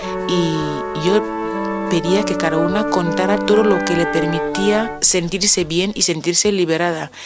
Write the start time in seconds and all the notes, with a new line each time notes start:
0.00 F#3 F#4 A4 C#5
0.52 G#3
1.02 A3 E4
1.51 G3
2.01 F#3 D4 D5
2.51 D3
3.02 G3 B4
3.50 G4
4.00 D3 A4
4.52 F#4